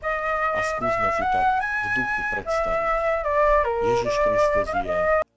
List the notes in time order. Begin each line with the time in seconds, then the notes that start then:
0.02 D#5
0.81 E5
1.21 F#5
1.60 G#5
2.45 E5
3.23 D5
3.64 A#4
4.04 D5
4.65 D#5
4.73 F5
4.84 D#5